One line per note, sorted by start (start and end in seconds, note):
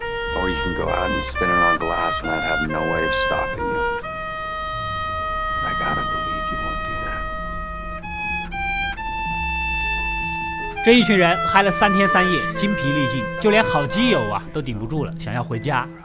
0.00 0.86 A#4
0.86 1.31 C5
1.34 1.79 D5
1.80 2.23 D#5
2.23 2.67 F5
2.68 3.57 C5
3.57 4.02 A#4
4.02 8.02 D#5
8.02 8.47 G#5
8.51 8.96 G5
8.96 10.75 A5
10.75 10.98 G5
10.99 11.18 F5
11.18 11.63 E5
11.65 12.54 D5
12.54 13.43 C5
13.44 13.88 B4
13.88 14.33 C5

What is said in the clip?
Or you can go out and spin it on glass and I'd have no way of stopping you. But I gotta believe you won't do that. 这一群人嗨了三天三夜，精疲力尽，就连好基友啊都顶不住了，想要回家，